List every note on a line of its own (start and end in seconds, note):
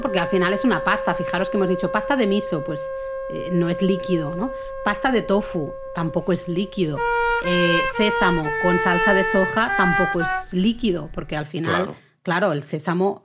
0.00 6.94 C5
6.96 7.43 A#4
7.43 7.92 C5
7.93 8.43 A#4
8.43 9.66 A4
9.66 10.16 G4
10.19 10.43 F#4